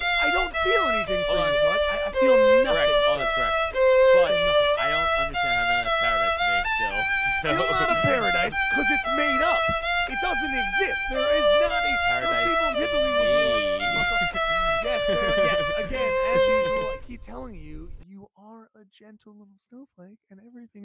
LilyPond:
\new Staff \with { instrumentName = "violin" } { \time 4/4 \tempo 4 = 113 f''4 e''4 d''2 | c''4 d''4 e''4 c''4 | d''4 e''4 f''4 e''4 | f''8 a''8 g''4 e''4. f''8 |
g''4 e''4. f''8 g''4~ | g''4 d''4 f''4 e''4 | d''2 f''4 e''4 | d''2 c''2 | }